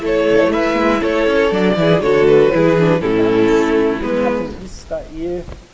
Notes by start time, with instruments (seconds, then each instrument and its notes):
0.00 cello A3, viola E4, violin A4 C#5
0.52 violin B4 E5
0.75 cello G#3
1.00 cello A3, violin A4 C#5
1.26 cello C#4
1.51 cello F#3, viola D4, violin D5
1.76 cello E3, viola E4, violin G#4
2.00 cello D3, viola F#4, violin A4 C#5
2.27 violin B4
2.52 cello E3, viola E4, violin G#4
2.79 viola D4
3.00 cello A2, viola C#4, violin E4 A4
3.50 cello A3
4.01 cello G#3, viola B3, violin B4